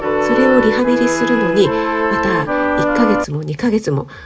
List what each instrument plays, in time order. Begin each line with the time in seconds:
0.00 bassoon D3, clarinet F#4, oboe A4, flute B4
0.81 bassoon E3, clarinet E4, oboe G#4
1.63 bassoon A3, oboe A4, flute C5
2.45 bassoon B3, clarinet D4, oboe G4, flute D5
2.86 oboe F4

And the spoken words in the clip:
それをリハビリするのに また1ヶ月も2ヶ月も